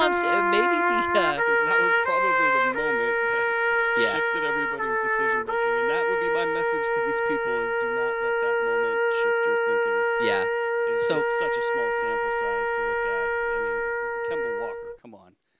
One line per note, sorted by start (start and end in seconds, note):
0.00 1.36 F4
1.37 2.05 A#4
2.05 2.73 C5
2.74 4.78 A#4
4.78 5.46 A4
5.48 14.99 A#4